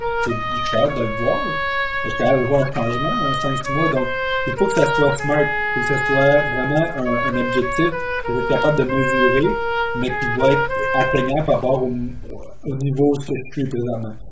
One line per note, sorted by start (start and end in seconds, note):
0.00 0.28 A#4
0.28 0.88 D#5
0.88 2.71 C#5
2.73 3.64 D#5
3.64 3.94 C#5
3.95 4.56 C5
4.56 5.18 A#4
5.18 7.02 G#4
7.04 7.32 C#5
7.32 7.61 C5
7.61 7.91 C#5
7.91 8.22 B4
8.23 8.85 A#4
8.88 9.43 C5
9.43 10.04 A#4
10.08 10.38 G#4
10.38 10.68 A#4
10.68 11.30 C5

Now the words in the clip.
je, suis capable de le voir. Je suis capable de voir un changement en 5-6 mois. Donc, il faut que ça soit smart. Il faut que ça soit vraiment un, objectif que je vais être capable de mesurer, mais qui va être atteignable par rapport au, au niveau où je suis présentement.